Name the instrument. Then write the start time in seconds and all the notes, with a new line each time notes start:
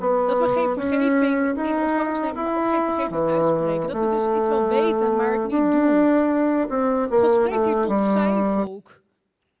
bassoon
0.00 B3
0.76 C#4
1.55 D#4
2.35 E4
3.10 E3
3.93 A3
5.49 D4
6.69 C4
7.10 A#3
7.50 A3
7.87 G3